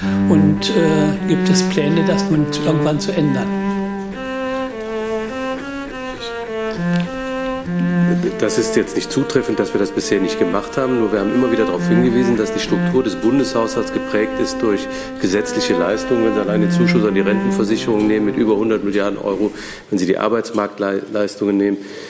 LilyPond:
\new Staff \with { instrumentName = "cello" } { \time 4/4 \tempo 4 = 102 g,4 g4 fis4 g4 | d4 g2 c'4 | a4 c'8 cis'8 c'8 ais8 a8 f8 | c'4 f4 a4 ais4~ |
ais4 a4 ais4 c'4 | f8 g8 a8 f8 c'2~ | c'2 b4 c'4 | f4 g4 c2 | }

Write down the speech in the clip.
Und äh, gibt es Pläne, das nun irgendwann zu ändern? Das ist jetzt nicht zutreffend, dass wir das bisher nicht gemacht haben. Nur wir haben immer wieder darauf hingewiesen, dass die Struktur des Bundeshaushalts geprägt ist durch gesetzliche Leistungen. Wenn Sie allein den Zuschuss an die Rentenversicherung nehmen mit über 100 Milliarden Euro, wenn Sie die Arbeitsmarktleistungen nehmen,